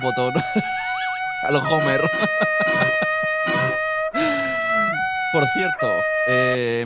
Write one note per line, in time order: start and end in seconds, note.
0.00 1.64 F#5
1.64 4.10 D#5
4.13 4.93 E5
4.93 5.75 F#5
5.78 6.55 D#5